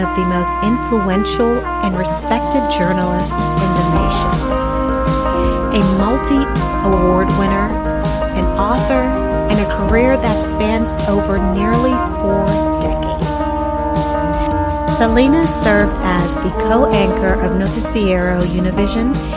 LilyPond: \new Staff \with { instrumentName = "trombone" } { \time 4/4 \tempo 4 = 109 f'2 g'4 f'8 dis'8 | d'2 f'2 | c'2. g'4 | f'2 dis'2~ |
dis'1~ | dis'4 f'4 dis'2 | d'1~ | d'4 cis'4 a2 | }